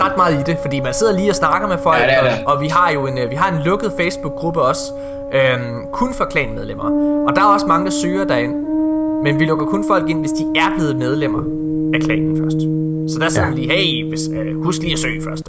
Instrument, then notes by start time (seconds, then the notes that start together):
tuba
0.00 C#4
6.80 D4
8.62 D#4
11.36 D#3